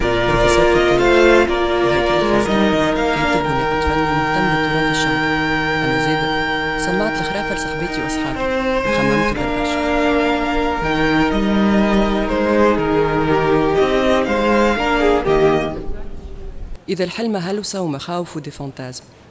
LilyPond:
<<
  \new Staff \with { instrumentName = "violin" } { \time 4/4 \tempo 4 = 122 d''4. dis''8 f''4 d''4~ | d''4 dis''4 f''4 g''4~ | g''1~ | g''1~ |
g''2 gis''4 f''4~ | f''2 g''4 dis''4~ | dis''4 c''4 ais'2 | dis''4 f''2 dis''4 | }
  \new Staff \with { instrumentName = "violin" } { \time 4/4 ais'2 c''4 ais'4~ | ais'1~ | ais'1~ | ais'1~ |
ais'4 c''2 ais'4~ | ais'1~ | ais'4. gis'4. g'4~ | g'4 c''4 ais'8 gis'8 g'4 | }
  \new Staff \with { instrumentName = "viola" } { \time 4/4 f'1~ | f'4 dis'4. d'8 dis'4~ | dis'1~ | dis'1~ |
dis'2. d'4~ | d'2 dis'2~ | dis'1~ | dis'2 d'4 ais4 | }
  \new Staff \with { instrumentName = "cello" } { \time 4/4 ais,4 ais4 a4 ais4~ | ais8 gis8 g8 dis8 ais4 dis4~ | dis1~ | dis1 |
dis'4 c'4 gis4 ais4~ | ais2 dis4 g4~ | g4 gis4 dis2 | c'4 gis4 ais4 dis4 | }
>>